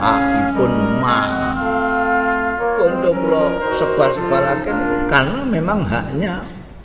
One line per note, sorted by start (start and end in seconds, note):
0.00 0.52 C#4
0.00 1.05 C#4
0.00 0.52 G#4
0.00 0.52 F5
0.52 1.04 G3
0.52 1.05 A#4
0.52 1.55 D#5
1.04 1.56 G#3
1.04 2.58 C4
1.04 1.30 G#4
1.30 1.54 F#4
1.54 2.57 A3
1.54 3.09 F4
1.54 2.58 F5
2.57 2.83 A#3
2.57 2.84 A#3
2.57 2.84 C#5
2.85 3.11 G#3
2.85 3.07 C4
2.85 3.11 C5
3.07 3.36 F#3
3.07 3.59 C#4
3.07 4.15 A#4
3.07 3.60 A#4
3.36 3.61 F3
3.60 4.13 D#3
3.60 4.63 C5
3.67 4.16 F#4
4.15 4.67 F3
4.15 4.42 F4
4.15 4.66 A4
4.43 4.65 D#4
4.65 5.19 A#2
4.65 5.17 D4
4.65 5.17 F4
4.65 5.19 A#4